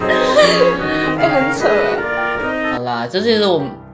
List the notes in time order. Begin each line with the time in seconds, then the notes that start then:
0.00 F#3 C4 D#4 G#4
0.39 F3 C#4 G#4 C#5
0.78 D#3 F#4 D#5
1.01 C4
1.17 C#3 C#4 G#4 F5
1.38 A#4
1.59 G#3 G#4 B4 D#5
1.81 F#4
1.96 A#3 F4 A#4 D5
2.42 C4 D#4 D#5
2.62 A4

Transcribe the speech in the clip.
哎、欸，很扯哎。好啦，这就是我们